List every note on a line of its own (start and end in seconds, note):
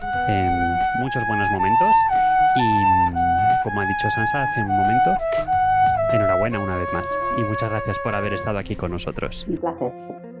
0.00 1.03 F#5
1.05 1.56 G#5
1.58 2.08 A5
2.08 2.58 F#5
2.58 3.10 A5
3.12 3.64 F#5
3.65 4.66 G#5
4.66 5.18 F#5
5.18 5.44 E5
5.45 5.96 F#5
5.96 6.48 E5
6.50 8.57 C#5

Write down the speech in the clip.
em, muchos buenos momentos. Y como ha dicho Sansa hace un momento, enhorabuena una vez más y muchas gracias por haber estado aquí con nosotros. Un placer.